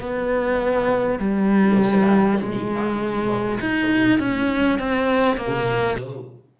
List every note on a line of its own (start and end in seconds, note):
0.00 1.18 B3
1.18 2.38 G3
2.39 3.59 G#3
3.60 4.18 D#4
4.18 4.78 C#4
4.79 5.36 C4
5.36 5.96 A#3